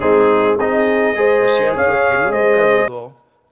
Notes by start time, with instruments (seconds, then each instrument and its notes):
0.00 tuba G#3, trombone C4, horn D#4, trumpet G#4
0.58 tuba C4, trombone D#4, horn G#4, trumpet D#5
1.15 tuba G#3, trombone G#4, horn C5
1.75 tuba C#4, horn C#5, trumpet F5
2.31 tuba G#3, horn C5, trumpet D#5